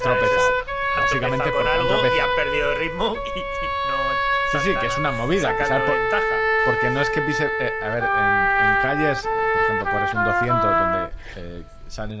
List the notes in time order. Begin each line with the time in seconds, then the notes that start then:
0.00 B4
0.67 C#5
1.22 B4
3.13 C#5
5.45 A4
7.99 G4
9.23 A4
9.84 G4
10.14 F4
10.47 E4